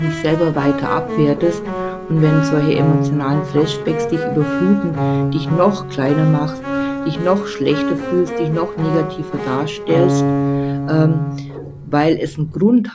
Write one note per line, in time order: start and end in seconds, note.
0.00 0.27 E4
0.27 0.54 D#4
0.57 0.83 C#4
0.83 1.08 B3
1.08 1.35 A3
1.41 1.66 G#3
1.66 2.21 F#3
2.22 2.74 C#4
2.74 3.29 C#3
3.29 3.57 F#3
3.60 3.87 G#3
3.88 4.12 A#3
4.12 4.39 B3
4.39 4.94 C#4
4.95 5.48 C#3
5.48 6.03 F#3
6.08 6.62 C4
6.62 7.15 C#4
7.15 7.70 G#3
7.71 7.98 C#4
7.99 8.26 C4
8.26 8.52 A#3
8.52 8.79 G#3
8.81 9.36 F#3
9.37 9.90 G#3
9.90 11.55 C#3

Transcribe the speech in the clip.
nicht selber weiter abwertest und wenn solche emotionalen Flashbacks dich überfluten, dich noch kleiner machst, dich noch schlechter fühlst, dich noch negativer darstellst, ähm, weil es einen Grund